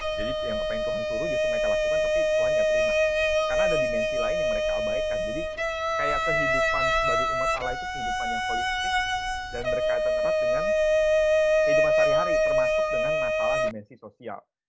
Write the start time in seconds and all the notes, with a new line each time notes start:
0.00 D#5
5.57 E5
7.60 F#5
9.63 D#5